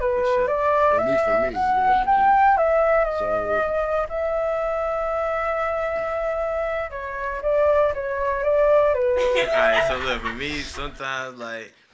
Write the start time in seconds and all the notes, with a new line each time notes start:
0.00 B4
0.47 D5
0.98 E5
1.53 F#5
2.06 G5
2.57 E5
3.04 D#5
4.09 E5
6.90 C#5
7.42 D5
7.94 C#5
8.43 D5
8.94 B4
9.45 E5